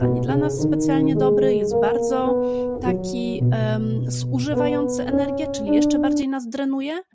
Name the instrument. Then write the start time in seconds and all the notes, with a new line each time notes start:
tuba
0.00 B2
0.27 C#3
0.59 D#3
1.14 G#3
1.70 A#3
2.24 B3
2.85 F#3
3.39 B2
4.52 B3
5.10 C#4
5.66 D4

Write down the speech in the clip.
ani dla nas specjalnie dobry, jest bardzo taki um, zużywający energię, czyli jeszcze bardziej nas drenuje.